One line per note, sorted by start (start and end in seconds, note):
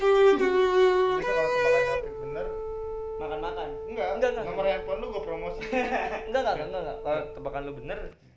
0.00 0.39 G4
0.39 1.21 F#4
1.22 2.00 B4
2.00 8.09 A4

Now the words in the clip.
Ya, besok kalau tebakannya Opik bener, Makan-makan. enggak, Enggak, enggak. nomor handphone lu gua promosi. enggak enggak enggak enggak. Kalau tebakan lu bener